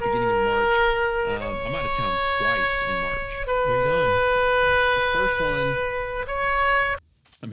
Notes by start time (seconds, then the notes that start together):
0.00 A#4
1.40 C#5
3.47 B4
6.27 C#5